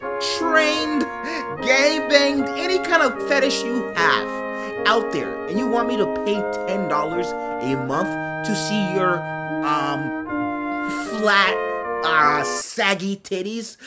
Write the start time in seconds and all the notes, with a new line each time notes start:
0.00 C#4 F4 G#4 C#5
0.39 C4
0.76 A#3 A#4
1.56 C4 D#4 G#4 D#5
2.36 C#4 F5
3.14 G3 A#4 D#5
3.95 G#3 C4 G#4
4.74 A#3 C#4
5.14 G4
5.33 G#4
5.53 C4 D#4
6.31 G#3 C5 F5
7.09 A#3 D4 A#4
7.90 D#3 D#4 G5
9.47 D#4
10.25 D4 F4 F5
11.04 G3 G4 D#5
11.44 A3 F4 C5
11.83 A#3 A#4 D5
12.21 B3 G#4